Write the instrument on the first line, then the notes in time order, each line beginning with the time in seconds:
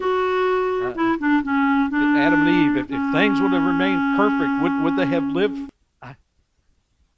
clarinet
0.00 F#4
0.94 E4
1.18 D4
1.42 C#4
1.89 D4
2.89 C#4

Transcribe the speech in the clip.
Uh, Adam and Eve, if, if things would have remained perfect, would, would they have lived?